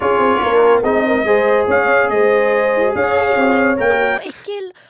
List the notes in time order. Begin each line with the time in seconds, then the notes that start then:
0.00 C#4 F4 G#4 C#5
0.18 C4
0.42 A#3 A#4
0.83 C4 D#4 G#4 D#5
1.06 A#4
1.24 G#3 G#4 C5
1.67 C#4 C#5 F5
2.09 G#3 C5 D#5
2.94 C#4 C#5 F5
3.35 C4
3.77 A#3 A#4 G5